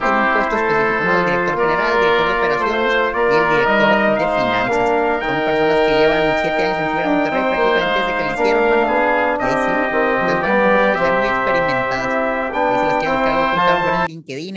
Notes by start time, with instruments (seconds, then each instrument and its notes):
0.00 bassoon C4, trombone E4, oboe G4, trumpet C5
0.50 bassoon A3, oboe A4
1.02 bassoon F3, trombone F4
1.54 bassoon A#3, oboe A#4, trumpet D5
2.58 bassoon A3, oboe C5, trumpet C5
3.13 bassoon A#3, oboe A#4, trumpet D5
3.63 bassoon G3, trombone D#4, trumpet D#5
4.16 bassoon G#3, oboe C5, trumpet F5
4.67 bassoon A#3, trombone D4, oboe A#4
5.20 bassoon D#3, trombone D#4, trumpet G5
6.79 bassoon D#4
7.03 bassoon D4
7.30 bassoon C4, oboe C5
7.55 bassoon A#3
7.80 bassoon G#3, trumpet F5
8.35 bassoon A#3, trombone D4, oboe A#4
8.86 bassoon B3, oboe G#4
9.38 bassoon C4, oboe G4, trumpet D#5
9.90 bassoon D#3, trombone C4
10.20 bassoon F3
10.42 bassoon G3, trombone B3, trumpet D5
10.95 bassoon C3, trombone C4, trumpet E5
11.97 bassoon C4, trombone E4
12.52 bassoon B3, trombone D4, trumpet G5
13.03 bassoon C4, trombone E4, oboe C5
13.54 bassoon F3, trombone F4, trumpet A5
13.82 trombone E4